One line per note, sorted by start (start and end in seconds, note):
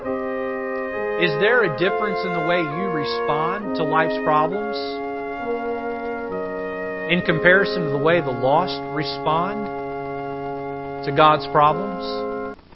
0.00 0.93 C4
0.00 0.91 G4
0.00 2.69 C5
0.00 1.81 D#5
0.91 1.85 G#3
0.91 1.81 G#4
1.81 2.75 A3
1.81 3.60 F4
1.81 2.71 F5
2.69 3.64 A#3
2.69 3.59 A#4
2.69 3.60 C#5
3.60 4.50 C4
3.60 4.51 D#4
3.60 5.39 G#4
3.60 4.50 D#5
4.50 5.40 C#4
4.50 7.20 C#4
4.50 6.30 F5
5.39 6.29 A#3
5.39 7.18 A#4
6.29 7.18 F#3
6.29 8.08 D#5
7.19 8.08 G#3
7.19 8.10 C4
7.19 12.54 G#4
8.08 11.66 C#3
8.08 11.67 C#4
8.08 12.54 F5
11.67 12.54 G#3
11.67 12.54 C4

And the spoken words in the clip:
Is there a difference in the way you respond to life's problems in comparison to the way the lost respond to God's problems?